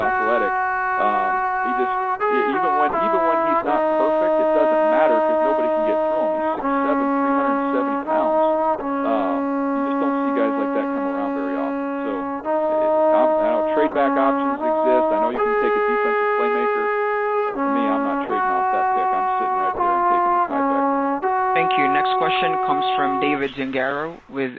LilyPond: \new Staff \with { instrumentName = "trombone" } { \time 4/4 \tempo 4 = 82 fis'2. gis'8 fis'8 | e'4 dis'2.~ | dis'4 cis'2 dis'4 | cis'1~ |
cis'4 dis'2 cis'4 | dis'4 gis'2. | cis'4 fis'2 f'4 | cis'4 fis'2. | }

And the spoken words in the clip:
athletic. Um, he just even when even when he's not perfect, it doesn't matter because nobody can get through him. He's six seven, three hundred and seventy pounds. Um, you just don't see guys like that come around very often. So I'm, I know trade back options exist. I know you can take a defensive playmaker. Uh, to me, I'm not trading off that pick. I'm sitting right there and taking Mekhi Becton. Thank you. Next question comes from David Zangaro with